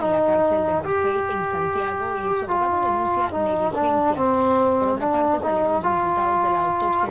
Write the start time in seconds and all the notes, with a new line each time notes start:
0.00 D#4
0.84 G4
2.48 F4
3.31 D#4
3.74 D4
4.16 C4
4.99 D4
5.42 D#4
5.83 F4